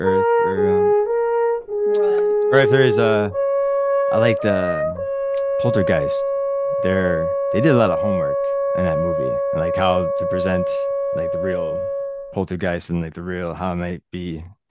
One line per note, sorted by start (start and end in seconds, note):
0.03 0.55 A#4
0.55 1.06 G#4
1.06 1.61 A#4
1.68 3.31 G#4
3.31 4.39 C#5
4.39 4.94 D#5
4.95 12.38 C#5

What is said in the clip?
Earth, or um, right, or if there is a, I like the poltergeist. They're they did a lot of homework in that movie and like how to present like the real poltergeist and like the real how it might be